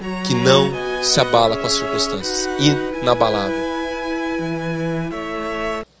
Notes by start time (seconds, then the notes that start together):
0.00 F#3 F#4 C#5 A#5
0.71 B3 D#5 G#5
1.09 F#5
1.43 C#4 G#4 C#5 E5
2.20 D#4 F#4 B4 F#5
2.92 E4 G#5
4.39 E3
5.10 A3 C#5 E5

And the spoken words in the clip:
que não se abala com as circunstâncias, inabalável.